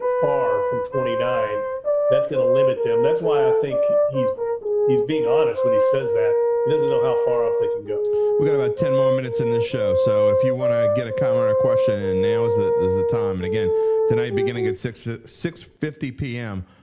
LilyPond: \new Staff \with { instrumentName = "horn" } { \time 4/4 \tempo 4 = 130 b'2 c''2 | d''4 c''4 ais'4 a'4 | d''4 c''8 ais'8 gis'4 ais'4 | c''4 ais'2.~ |
ais'4 gis'2 c''4 | ais'4 c''2 d''4 | c''2 ais'2~ | ais'4 a'2 g'8 fis'8 | }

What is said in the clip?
far from 29. That's going to limit them. That's why I think he's he's being honest when he says that. He doesn't know how far up they can go. We got about 10 more minutes in this show. So if you want to get a comment or a question, and now is the, is the time. And again, tonight beginning at 6, 6.50 p.m.